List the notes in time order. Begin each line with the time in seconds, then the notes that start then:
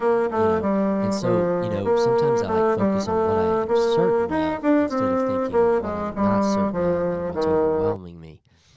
0.00 A#3
0.31 A3
0.61 G3
1.21 F3
1.84 A#3
2.47 A3
2.77 G3
3.05 A3
3.67 A#3
4.29 D#4
4.62 D4
4.89 C4
5.52 A#3
5.81 G#3
6.15 G3
6.72 F3
7.34 D#3